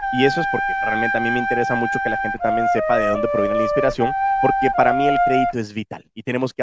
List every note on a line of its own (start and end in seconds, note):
0.00 2.37 G5
2.39 2.76 F5
2.76 3.14 D#5
3.14 3.93 D5
3.98 4.73 G5
4.73 5.52 F5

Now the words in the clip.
Y eso es porque realmente a mí me interesa mucho que la gente también sepa de dónde proviene la inspiración, porque para mí el crédito es vital y tenemos que